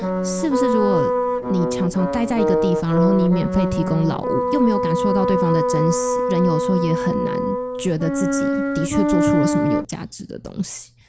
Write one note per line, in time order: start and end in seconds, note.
0.00 0.47 F#3
0.50 1.41 B3
1.41 1.87 B2
1.92 2.34 C#3
2.34 2.81 D#3
2.86 3.29 E3
3.29 4.20 F#3
4.20 7.95 B3
7.99 8.89 C#4
8.89 9.83 D4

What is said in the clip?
是不是如果你常常待在一个地方，然后你免费提供劳务，又没有感受到对方的珍惜，人有时候也很难觉得自己的确做出了什么有价值的东西。